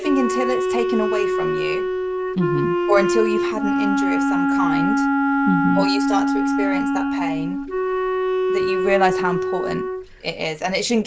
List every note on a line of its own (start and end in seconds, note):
0.00 2.35 F#4
2.37 3.54 F4
3.54 7.66 C#4
7.67 10.03 F#4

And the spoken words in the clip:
think until it's taken away from you, mm-hmm. or until you've had an injury of some kind, mm-hmm. or you start to experience that pain, that you realize how important it is. And it shouldn't